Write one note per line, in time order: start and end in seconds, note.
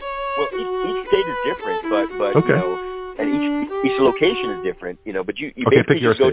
0.00 0.51 C#5
0.51 1.04 F#4
1.06 1.58 B4
1.60 1.83 A4
1.83 2.10 E4
2.10 3.15 F#4
3.17 3.68 D4
3.68 4.20 G4
4.20 4.73 F#4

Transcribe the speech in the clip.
Well, each each state is different, but but Okay. you know, and each each location is different, you know. But you you Okay, basically just go state.